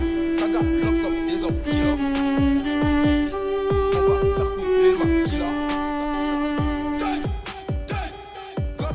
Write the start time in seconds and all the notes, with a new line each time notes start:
0.00 E4
1.65 D4
1.97 C#4
2.63 D4
3.31 G4
4.62 F#4
4.96 E4
5.30 D4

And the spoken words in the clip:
Ça galope comme des antilopes. On va faire couler le maquila.